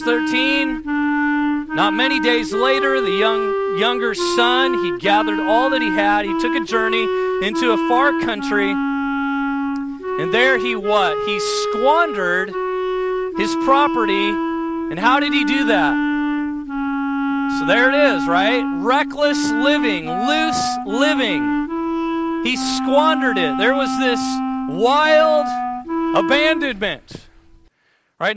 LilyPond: \new Staff \with { instrumentName = "clarinet" } { \time 4/4 \tempo 4 = 72 dis'4 d'4 dis'4 g'4~ | g'4 f'4 dis'4. e'8 | fis'4 e'4 cis'2 | fis'4 gis'2 fis'4 |
e'2 d'2 | cis'2. d'4 | b4 cis'8 d'8 e'4 c'4~ | c'2 b4 e'4 | }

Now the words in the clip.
13. Not many days later, the young, younger son, he gathered all that he had. He took a journey into a far country. And there he what? He squandered his property. And how did he do that? So there it is, right? Reckless living, loose living. He squandered it. There was this wild abandonment. Right